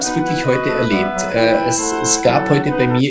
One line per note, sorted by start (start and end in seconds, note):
0.00 0.45 B2
0.00 0.22 D#4
0.00 1.77 B4
0.00 0.43 F#5
0.23 0.45 E4
0.43 0.66 B3
0.43 0.87 F#4
0.43 0.87 D#5
0.66 0.89 A3
0.87 1.11 G3
0.87 1.32 B3
0.87 1.33 E5
1.14 1.36 F#3
1.33 1.76 E3
1.33 2.65 E4
1.33 1.79 G5
1.76 2.20 A3
1.76 2.21 C5
1.76 3.01 F#5
2.22 2.68 F#3
2.22 2.65 A4
2.65 3.01 B3
2.65 2.99 D#4
2.65 2.87 B4
2.89 3.00 A4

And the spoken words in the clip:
es wirklich heute erlebt. Äh, es, es gab heute bei mir